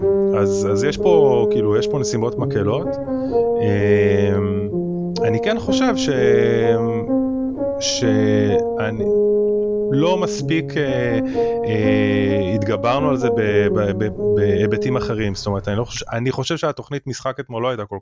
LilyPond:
\new Staff \with { instrumentName = "tuba" } { \time 4/4 \tempo 4 = 127 g2 gis2~ | gis4 cis4 cis'8 c'8 ais4 | gis2 f4 ais4 | c'4 gis4 ais4 c'4 |
cis'4 c'4 ais4 gis4~ | gis2 cis4 cis'8 c'8 | ais4 c'4 cis'4. c'8 | ais8 gis8 fis4 gis2 | }